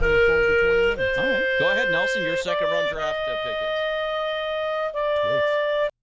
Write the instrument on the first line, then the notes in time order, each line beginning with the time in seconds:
clarinet
0.01 A#4
0.97 C5
2.46 D5
2.96 D#5
4.93 D5